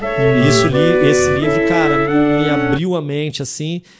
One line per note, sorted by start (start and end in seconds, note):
0.00 0.70 A3
0.00 0.35 A4
0.00 0.72 C#5
0.00 0.70 E5
0.39 0.71 G4
0.70 1.39 B3
0.70 1.40 F#4
0.70 1.40 B4
0.70 1.41 D5
1.40 2.09 C#4
1.40 2.09 E4
1.40 2.79 A4
1.40 2.07 E5
2.07 2.44 D4
2.07 2.79 D4
2.07 2.77 F#5
2.45 2.79 C#4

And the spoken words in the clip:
Uhum. E isso li, esse livro, cara, me abriu a mente assim.